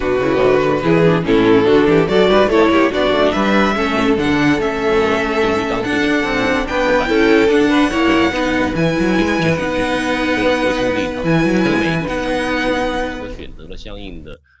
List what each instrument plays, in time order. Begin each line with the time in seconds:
0.00 cello B2, viola D4, violin F#4 B4
0.18 cello C#3, viola E4
0.39 cello D3, viola F#4
0.83 cello E3, viola E4, violin G#4
1.05 viola D4
1.22 cello A2, viola C#4, violin E4 A4
1.63 cello D3, viola D4, violin F#4
1.87 cello E3, violin G4
2.08 cello F#3, viola F#4, violin A4 D5
2.28 cello G3, violin B4
2.47 cello A3, viola E4, violin A4 C#5
2.68 cello A#3, violin G4
2.91 cello B3, viola D4, violin F#4 D5
3.11 cello A3
3.31 cello G3, violin B4 E5
3.74 cello A3, viola C#4, violin A4
4.17 cello D3, viola D4, violin F#5
4.58 cello A3, viola C#4, violin E5
5.83 viola D4, cello D4, violin F#5
6.23 cello C4
6.67 cello B3, violin B4 G5
7.05 cello C#4, viola E4, violin A4
7.48 cello D4, viola D4, violin F#5
7.69 violin B4
7.90 cello A#3, viola E4, violin C#5
8.31 cello B3, viola D#4, violin B4
8.74 cello E3, viola E4, violin G#5
8.99 cello F#3
9.18 cello G#3
9.39 cello E3
9.56 cello B3, viola D#4, violin F#5
11.22 cello E3, viola E4, violin G#5
11.44 cello F#3
11.67 cello G#3
11.85 cello E3
12.05 cello B3, viola D#4, violin F#5